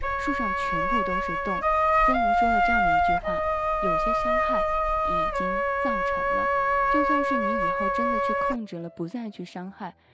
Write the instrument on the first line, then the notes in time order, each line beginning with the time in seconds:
flute
0.02 C#5
1.61 D#5
2.13 F5
3.22 D#5
5.32 C#5